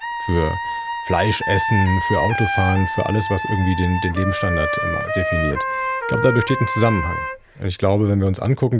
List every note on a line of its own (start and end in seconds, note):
0.00 1.38 A#5
1.40 1.86 A5
1.86 2.30 A#5
2.30 2.75 G5
2.75 4.14 A5
4.15 5.06 D5
5.06 5.53 D#5
5.55 6.01 C5
6.01 6.47 A#4
6.47 7.39 C5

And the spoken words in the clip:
Für Fleisch essen, für Autofahren, für alles, was irgendwie den, den Lebensstandard immer definiert. Ich glaube, da besteht ein Zusammenhang. Ich glaube, wenn wir uns angucken,